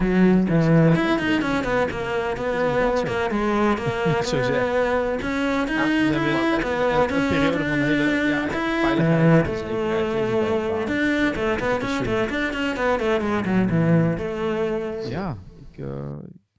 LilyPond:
\new Staff \with { instrumentName = "cello" } { \time 4/4 \tempo 4 = 127 fis4 e4 e'8 dis'8 cis'8 b8 | ais4 b4. ais8 gis4 | ais4 b2 cis'4 | dis'4 e'4 b4 cis'4 |
d'2 e'4 e4 | a2. d'4 | a8 b8 cis'8 a8 d'8 cis'8 b8 a8 | gis8 fis8 e4 a2 | }